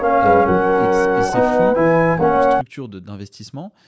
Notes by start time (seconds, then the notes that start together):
0.00 A#3 C#4 C#5 F5
0.23 G#3 B4
0.44 F#3 A#4 F#5
1.33 B3 D#4 B4
1.74 E3 E4 G#5
2.18 A#3 C#4 C#5 F#5